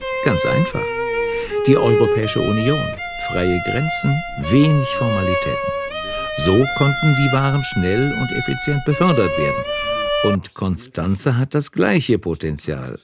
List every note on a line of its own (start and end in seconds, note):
0.00 0.71 C5
0.71 1.45 A#4
1.48 2.22 G#4
2.22 2.96 D#5
2.97 4.42 F5
4.42 5.90 C#5
5.90 6.63 D#5
6.63 7.37 F5
7.39 8.87 F#5
8.90 9.64 C#5
9.64 10.35 D5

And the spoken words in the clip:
Ganz einfach. Die Europäische Union, freie Grenzen, wenig Formalitäten. So konnten die Waren schnell und effizient befördert werden. Und Konstanze hat das gleiche Potenzial.